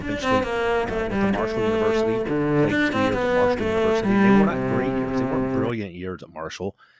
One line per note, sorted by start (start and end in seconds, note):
0.01 0.22 D4
0.22 0.43 C4
0.43 0.88 A#3
0.89 1.10 A3
1.10 1.33 G3
1.36 2.25 A3
2.29 2.70 D3
2.70 2.92 D4
2.92 3.12 C4
3.12 3.57 B3
3.59 4.03 A3
4.03 4.48 G3
4.48 5.70 C3